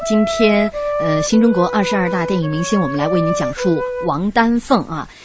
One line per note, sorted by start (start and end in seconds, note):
0.00 0.70 E5
0.72 1.28 D5
1.30 2.41 B4
2.41 2.97 C#5
2.97 3.53 D5
3.56 4.12 B4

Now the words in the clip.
今天，呃，新中国二十二大电影明星，我们来为您讲述王丹凤啊。